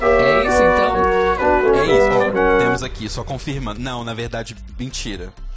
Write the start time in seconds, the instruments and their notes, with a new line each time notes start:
0.00 tuba A#3, trombone G4, horn C#5, trumpet E5
0.44 tuba B3, trombone F#4, horn B4, trumpet D5
0.93 tuba F#3, horn A#4, trumpet C#5
1.37 tuba B3, trombone D4, horn F#4, trumpet B4
1.62 tuba A3, trombone C#4
1.75 trumpet C#5
1.86 tuba G3, trombone B3, horn B4, trumpet E5
2.19 trumpet D5
2.31 tuba F#3, trombone C#4, horn A#4, trumpet F#5